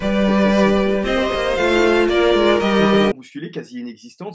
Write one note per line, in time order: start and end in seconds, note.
0.00 1.03 G3
0.00 1.57 G4
0.00 1.04 B4
0.00 1.05 D5
1.03 1.29 C4
1.03 2.08 C5
1.03 1.55 D#5
1.34 1.57 A#3
1.55 2.08 A3
1.55 2.61 F4
1.55 2.07 F5
2.08 2.34 A#3
2.08 3.12 A#4
2.08 2.60 D5
2.34 2.60 G#3
2.60 3.12 G3
2.60 3.12 G4
2.60 3.12 D#5